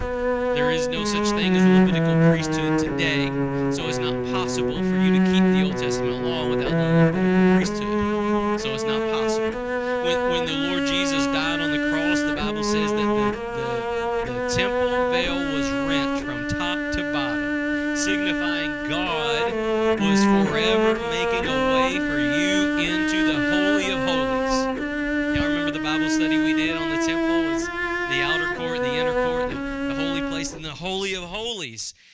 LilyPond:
\new Staff \with { instrumentName = "cello" } { \time 4/4 \tempo 4 = 63 b4 gis8 fis8 e8 dis8 cis4 | b,4 fis4 b,4 e8 fis8 | gis4 a4 b4 cis'4 | d'4 gis4 ais4 b4 |
cis'4 d'2. | ais8 a8 g8 a8 ais8 c'8 d'4 | dis'8 d'8 c'4 d'4 dis'4 | e'4 f'4 b4 cis'4 | }